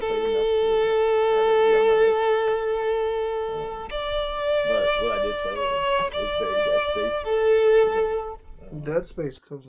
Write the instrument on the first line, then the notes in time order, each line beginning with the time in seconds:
violin
0.00 A4
3.90 D5
5.55 C#5
6.12 D5
7.23 A4